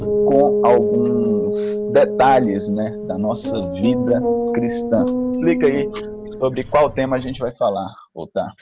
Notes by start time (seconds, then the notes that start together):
0.00 G#3
3.43 C#4
3.82 B3
4.20 A#3
4.96 B3
5.72 G#3